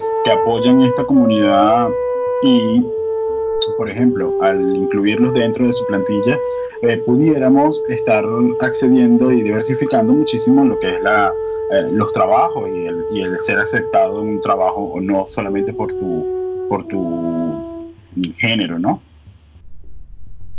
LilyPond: \new Staff \with { instrumentName = "horn" } { \time 4/4 \tempo 4 = 107 a'4 b'4 cis''4 b'4~ | b'4 a'2 g'4~ | g'4 a'4 b'2 | a'1~ |
a'1~ | a'1~ | a'2.~ a'8 g'8 | fis'2 e'2 | }